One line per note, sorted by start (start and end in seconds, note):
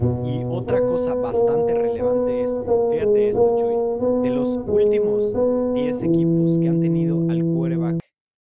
0.00 0.67 B2
0.67 1.32 B3
1.32 1.98 A#3
1.98 2.65 B3
2.67 2.99 A#3
2.99 3.32 G#3
3.34 3.99 A#3
3.99 4.66 B3
4.66 5.33 G#3
5.34 6.01 B3
6.02 8.00 E3